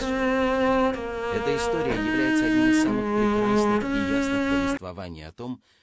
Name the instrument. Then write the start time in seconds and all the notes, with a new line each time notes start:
cello
0.00 C4
0.94 A#3
1.95 D#4
2.86 G#3
3.81 C#4